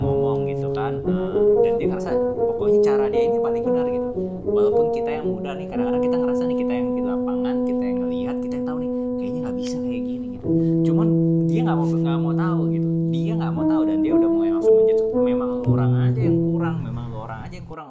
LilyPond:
\new Staff \with { instrumentName = "tuba" } { \time 4/4 \tempo 4 = 115 cis2 fis8 gis8 ais8 fis8 | b8 ais8 gis4 ais4 b4 | fis8 gis8 ais4 fis4 b4~ | b1~ |
b1 | e1~ | e2 dis'4 e'4 | a4 b4 b,4 e4 | }